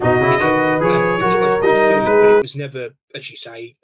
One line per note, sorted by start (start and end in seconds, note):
0.00 0.19 B2
0.00 0.21 D#4
0.00 0.40 F#4
0.00 0.82 D#5
0.19 0.39 C#3
0.19 0.40 E4
0.40 0.80 D#3
0.40 0.80 F#4
0.40 1.21 B4
0.80 1.20 F3
0.80 1.20 G#4
0.80 1.61 C#5
1.20 1.61 F#3
1.20 1.60 F#4
1.20 2.03 A#4
1.61 2.01 G3
1.61 2.42 D#4
1.61 2.02 D#5
2.05 2.42 G#3
2.05 2.42 G#4
2.05 2.42 B4